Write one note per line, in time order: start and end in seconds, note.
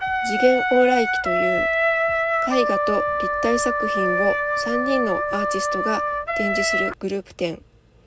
0.00 1.24 F#5
1.24 2.50 E5
2.50 6.26 D5
6.26 6.90 E5